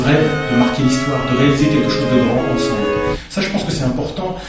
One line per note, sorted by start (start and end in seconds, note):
0.00 0.78 C4
0.00 0.79 A4
0.00 0.80 D#5
0.00 0.79 F#5
0.78 1.57 C#4
0.78 2.38 G#4
0.78 1.60 C#5
0.78 1.58 E5
1.58 2.37 G#3
1.58 2.39 C5
1.58 2.37 D#5
2.37 2.77 C#4
2.37 2.77 E4
2.37 3.16 G#4
2.37 3.15 C#5
2.77 3.16 B3
2.77 3.16 D#4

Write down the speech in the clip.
rêve de marquer l'histoire, de réaliser quelque chose de grand ensemble. Ça, je pense que c'est important.